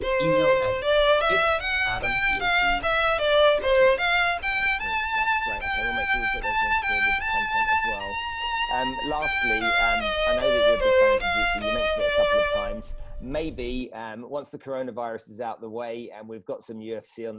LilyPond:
\new Staff \with { instrumentName = "violin" } { \time 4/4 \tempo 4 = 150 c''2 d''4 e''4 | fis''4 g''4 f''4 e''4 | d''4 c''4 f''4 g''4 | a''2 g''2 |
a''4 g''4 a''2 | ais''2. g''4 | f''4 dis''4 d''4 c''4 | f''4 dis''4 d''2 | }